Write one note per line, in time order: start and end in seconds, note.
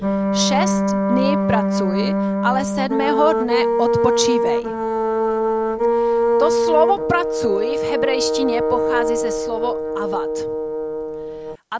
0.00 2.88 G3
2.88 3.46 A3
3.47 4.62 A#3
4.63 5.77 A3
5.77 6.93 A#3
6.95 11.55 D#3